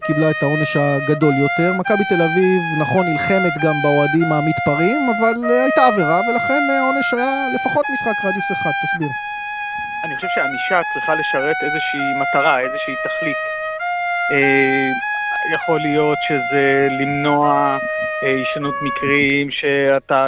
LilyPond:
\new Staff \with { instrumentName = "trumpet" } { \time 4/4 \tempo 4 = 100 dis''2 f''4 g''4 | gis''4 f''4 g''4 f''4~ | f''4 dis''4 f''2 | g''4 gis''4 g''4 gis''4~ |
gis''4 f''8 fis''8 gis''4 fis''4 | f''4 dis''2 f''4 | g''4 gis''4 f''2~ | f''4 dis''2 cis''4 | }